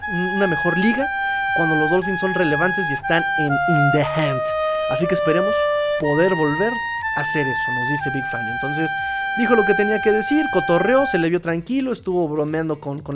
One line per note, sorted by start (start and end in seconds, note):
0.00 0.99 G#5
0.99 1.99 G5
2.00 3.00 G#5
3.01 3.48 G5
3.48 3.98 F5
4.01 5.01 D#5
5.01 6.01 D5
6.02 7.01 A#5
7.01 8.00 A5
8.00 11.25 G5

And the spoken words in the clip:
una mejor liga cuando los Dolphins son relevantes y están en in the hand, así que esperemos poder volver a hacer eso, nos dice Big Fangio, entonces dijo lo que tenía que decir, cotorreó, se le vio tranquilo, estuvo bromeando con, con